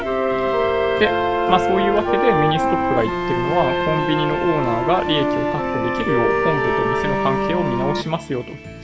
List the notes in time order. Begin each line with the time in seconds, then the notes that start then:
0.00 C4 G4 C5 E5
0.51 A#3
1.01 A3 F4 F5
2.03 A#3 D5 G5
2.52 C4 E4 C5
3.04 F3 F4 A5
4.06 F4
4.55 E4
5.04 D4 D5
5.55 C4
6.05 A#3 G4 A#5
6.54 A3
7.02 G3
7.55 F4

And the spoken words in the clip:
で、まあそういうわけでミニストップが言ってるのは、コンビニのオーナーが利益を確保できるよう、本部と店の関係を見直しますよと。